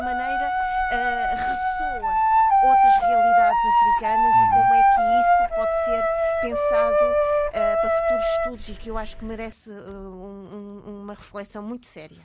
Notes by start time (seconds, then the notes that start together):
0.00 F#5
2.01 A5
2.50 G5
3.00 F5
3.49 A#5
4.02 A5
4.51 G5
4.97 F5
5.50 E5
6.50 D5
7.52 E5